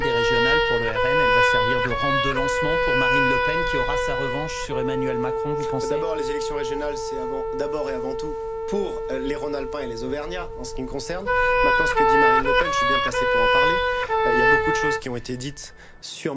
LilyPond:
\new Staff \with { instrumentName = "oboe" } { \time 4/4 \tempo 4 = 128 ais'2 b'2 | cis''4 b'2.~ | b'2 a'2~ | a'1~ |
a'1~ | a'1 | b'4. a'4 b'8 cis''4 | b'2 a'2 | }